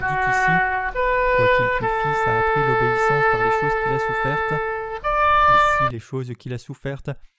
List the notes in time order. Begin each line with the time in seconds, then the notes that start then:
0.00 F#4
0.94 B4
1.81 A4
5.03 D5